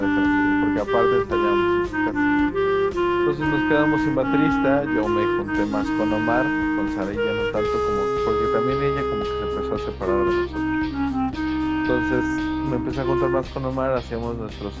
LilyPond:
\new Staff \with { instrumentName = "clarinet" } { \time 4/4 \tempo 4 = 143 d'2 g'4 f'4~ | f'8 dis'8 d'4 g'4 f'4 | dis'2 cis'4. dis'8 | f'4 dis'8 cis'8 dis'2~ |
dis'4 ais'4 gis'2~ | gis'2.~ gis'8. fis'16 | f'4 dis'4 cis'8 c'8 dis'4~ | dis'2. f'4 | }